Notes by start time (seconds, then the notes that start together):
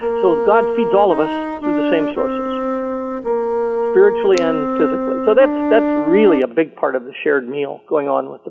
0.00 A#3
1.08 D#4
1.61 D4
2.14 C4
3.24 A#3
4.31 C4
5.37 D4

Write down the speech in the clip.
So God feeds all of us through the same sources, spiritually and physically. So that's that's really a big part of the shared meal going on with the